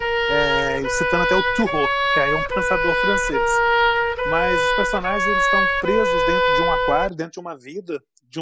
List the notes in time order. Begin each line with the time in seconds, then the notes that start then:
0.00 A#4
0.83 B4
1.65 C#5
2.50 B4
3.32 A#4
4.17 B4
5.03 C#5
5.84 B4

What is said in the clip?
é, citando até o Turreau, que aí é um pensador francês. Mas os personagens eles estão presos dentro de um aquário, dentro de uma vida, de